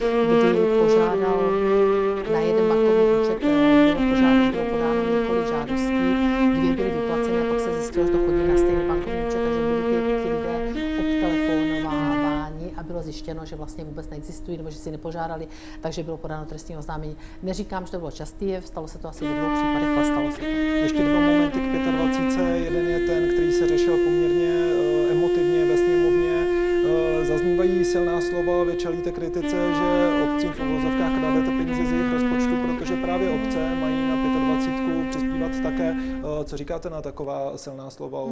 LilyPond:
\new Staff \with { instrumentName = "viola" } { \time 4/4 \tempo 4 = 53 ais8 a8 g4 a4 d'8 c'8 | ais4 c'4 ais4 f4 | ais4. dis'4 d'8 dis'4~ | dis'1~ |
dis'4 d'4 dis'8 d'8 c'4 | f'1~ | f'2 d'4 c'4 | b4 c'2. | }